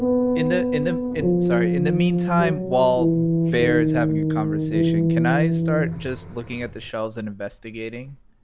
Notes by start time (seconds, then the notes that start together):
0.00 B3
1.22 F3
2.37 F#3
2.96 E3
3.58 D#3
4.71 E3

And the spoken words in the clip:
In the in the in sorry, in the meantime, while Bear is having a conversation, can I start just looking at the shelves and investigating?